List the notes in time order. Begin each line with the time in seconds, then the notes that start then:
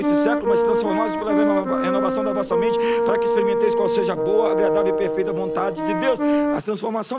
0.00 D4
0.43 A#3
0.83 D#4
1.27 D4
1.63 C4
2.49 A#3
4.13 D#3
5.75 D#4
6.17 D4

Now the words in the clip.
esse século, mas transformados pela renovação da vossa mente, para que experimenteis qual seja a boa, agradável e perfeita vontade de Deus. A transformação